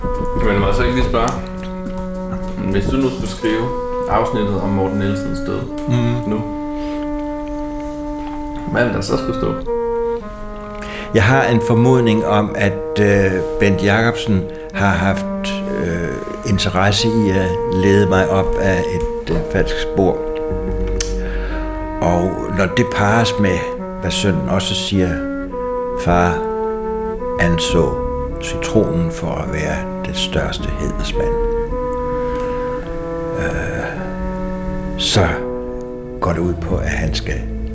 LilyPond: \new Staff \with { instrumentName = "bassoon" } { \time 4/4 \tempo 4 = 53 b4 fis2 b4 | cis'4 d'2. | c'8 ais8 gis4 ais4 dis4~ | dis4 g4 gis4 ais4~ |
ais4 dis2 dis'4 | b4 fis4 cis'8 b8 a4 | b4 e4 fis4 gis8 ais8 | b4 e4 fis4 b,4 | }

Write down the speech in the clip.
Men må jeg så ikke lige spørge? Hvis du nu skulle skrive afsnittet om Morten Nielsens død Mm. nu, hvad vil der så skulle stå? Jeg har en formodning om, at øh, Bent Jacobsen har haft øh, interesse i at lede mig op af et øh, falsk spor. Og når det pares med, hvad sønnen også siger, far anså citronen for at være det største hedersmand. Øh, så går det ud på, at han skal